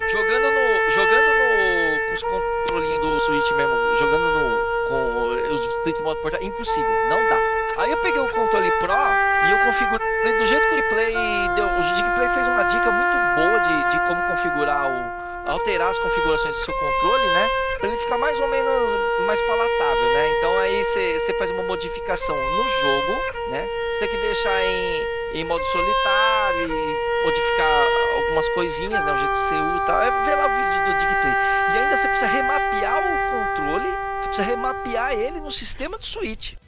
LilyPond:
\new Staff \with { instrumentName = "oboe" } { \time 4/4 \tempo 4 = 54 a'2 ais'2~ | ais'2 a'4 ais'8 a'8 | g'4 a'4 f'2~ | f'2 ais'4 c''4 |
ais'1 | c''4 ais'2 c''4 | ais'2 g'2~ | g'1 | }